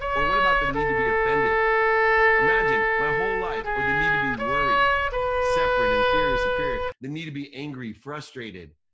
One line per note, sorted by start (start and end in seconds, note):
0.00 0.73 C#5
0.74 3.64 A4
3.64 4.37 G#4
4.38 5.11 C#5
5.12 6.92 B4